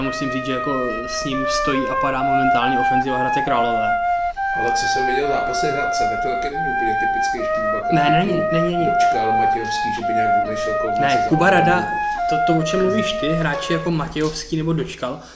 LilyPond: \new Staff \with { instrumentName = "flute" } { \time 4/4 \tempo 4 = 138 dis''2. d''4 | c''4 f''4 g''4 gis''4 | f''2 g''2 | f''2. g''4~ |
g''4 dis''4 f''4 dis''4 | f''4 g''4 gis''4 f''4 | dis''4 f''4 g''4 gis''4 | f''4 dis''2 cis''4 | }